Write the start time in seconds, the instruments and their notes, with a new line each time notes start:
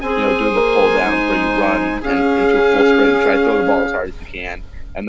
0.00 bassoon C4, clarinet G#4, viola C5, oboe G#5
0.53 bassoon A#3
1.01 bassoon G#3, clarinet D#4
2.00 bassoon C#4, clarinet C#4, viola G#4, oboe F5